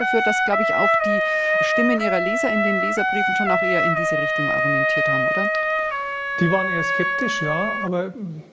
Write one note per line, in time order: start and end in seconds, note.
0.00 0.49 F#5
0.51 1.00 E5
1.00 1.98 D#5
1.99 2.97 E5
2.97 3.46 F#5
3.46 3.95 E5
3.95 5.91 D#5
5.91 7.87 C#5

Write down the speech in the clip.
dafür, dass, glaube ich, auch die Stimmen Ihrer Leser in den Leserbriefen schon auch eher in diese Richtung argumentiert haben, oder? Die waren eher skeptisch, ja, aber